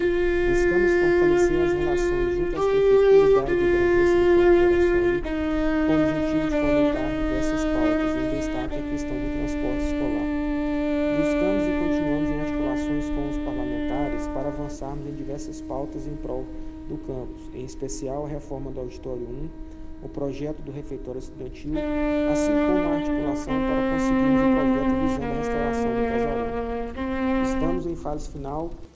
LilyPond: \new Staff \with { instrumentName = "viola" } { \time 4/4 \tempo 4 = 69 f'2. g'4 | f'2 dis'4. d'8 | dis'2 d'2~ | d'1~ |
d'4 dis'2.~ | dis'1~ | dis'4 d'2 c'4~ | c'4 ais2 c'4 | }